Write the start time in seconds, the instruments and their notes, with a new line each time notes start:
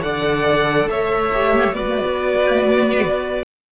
0.00 cello D3, viola A4, violin D5 F#5
0.87 cello A3, violin C#5 E5
1.33 viola G4
1.72 cello B3, viola F#4, violin B4 D5